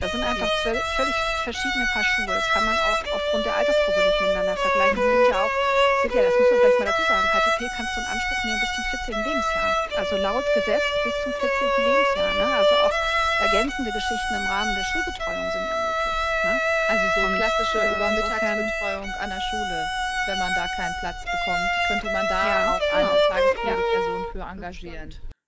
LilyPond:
\new Staff \with { instrumentName = "violin" } { \time 4/4 \tempo 4 = 79 dis''4 e''4 fis''4 e''4 | d''2 cis''8 b'8 cis''4 | b'4 e''4 fis''2 | e''4 d''2 cis''4 |
d''4 e''4 fis''2 | e''1~ | e''4 fis''2. | f''4 e''4 d''8. c''16 ais'4 | }